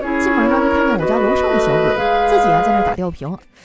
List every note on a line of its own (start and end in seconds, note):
0.00 0.99 C#4
0.00 0.98 E4
0.00 0.49 G#4
0.00 0.98 C#5
0.49 0.98 A#4
0.98 1.46 B3
0.98 1.96 F#4
0.98 2.95 B4
0.98 1.96 D#5
1.46 1.95 A3
1.96 2.94 G#3
1.96 2.94 G#4
1.96 2.95 F5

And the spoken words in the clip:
进门呢，就看见我家楼上那小鬼自己啊在那打吊瓶。